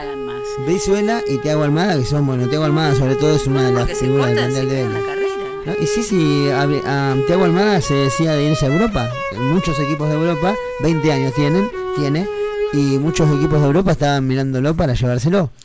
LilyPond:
\new Staff \with { instrumentName = "violin" } { \time 4/4 \tempo 4 = 138 gis'1~ | gis'4. g'8 f'8 g'8 gis'4 | g'4 gis'2 g'4~ | g'4 gis'4 fis'2 |
gis'2 cis''4 dis''4 | e''8 dis''8 cis''8 b'8 cis''4 b'4~ | b'4 ais'4 b'4 fis'4 | gis'2 fis'2 | }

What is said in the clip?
hagan más. Brizuela y Tiago Almada, que son, bueno, Tiago Almada sobre todo es una de las Se figuras del se de Vélez. ¿no? Y sí, sí, a, a Tiago Almada se decía de irse a Europa. Muchos equipos de Europa, 20 años tienen, tiene, y muchos equipos de Europa estaban mirándolo para llevárselo.